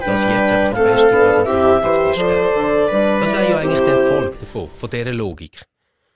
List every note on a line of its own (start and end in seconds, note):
0.00 0.76 D4
0.00 0.72 B4
0.00 0.71 G5
0.06 0.75 G3
0.72 1.10 A3
0.72 1.11 C4
0.72 1.46 A4
0.72 1.43 F5
1.10 1.46 B3
1.10 1.45 D4
1.43 1.81 C4
1.43 1.81 E4
1.43 1.81 G4
1.43 2.14 E5
1.82 2.15 E3
1.82 2.17 G4
1.82 2.87 C5
2.15 2.50 F3
2.15 2.88 A4
2.15 3.60 D5
2.54 2.90 D3
2.87 3.59 G3
2.87 3.22 D4
2.87 3.59 B4
3.22 3.40 E4
3.42 3.58 F4
3.58 4.31 C3
3.58 4.29 E4
3.58 4.33 G4
3.58 4.31 C5